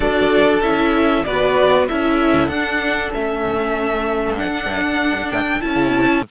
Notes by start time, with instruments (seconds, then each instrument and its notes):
0.00 cello D4, viola F#4, violin A4 D5
0.62 cello C#4, viola E4, violin E5
1.24 cello B3, viola F#4, violin B4 D5
1.88 cello C#4, viola E4, violin A4 E5
2.48 cello D4, viola D4, violin F#5
3.13 cello A3, viola C#4, violin E5
4.36 cello D4, viola D4, violin F#5
5.31 violin G5
5.60 cello C#4, viola E4, violin A5